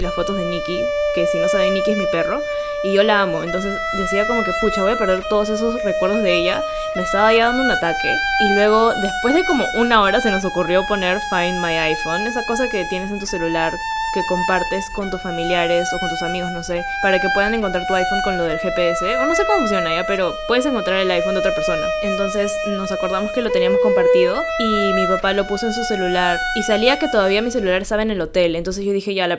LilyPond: \new Staff \with { instrumentName = "violin" } { \time 4/4 \tempo 4 = 69 d''1 | e''2 dis''2 | e''8 fis''8 g''4 fis''4. g''8 | gis''2.~ gis''16 a''8.~ |
a''4~ a''16 fis''2 g''8.~ | g''16 fis''4 e''2 dis''8.~ | dis''2. b'4 | e''4 fis''2. | }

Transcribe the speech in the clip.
las fotos de Nikki. Que si no saben, Nikki es mi perro. Y yo la amo. Entonces decía como que, pucha, voy a perder todos esos recuerdos de ella. Me estaba ya dando un ataque. Y luego, después de como una hora, se nos ocurrió poner Find My iPhone. Esa cosa que tienes en tu celular que compartes con tus familiares o con tus amigos, no sé, para que puedan encontrar tu iPhone con lo del GPS, o no sé cómo funciona ya, pero puedes encontrar el iPhone de otra persona. Entonces nos acordamos que lo teníamos compartido y mi papá lo puso en su celular y salía que todavía mi celular estaba en el hotel, entonces yo dije, ya, la